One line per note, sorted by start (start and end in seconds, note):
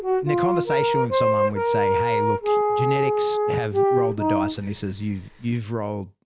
0.00 0.22 F#4
0.22 0.65 F4
0.65 1.08 A#4
1.09 1.52 C5
1.53 2.40 A#4
2.40 3.70 G#4
3.70 4.13 G4
4.14 4.58 D#4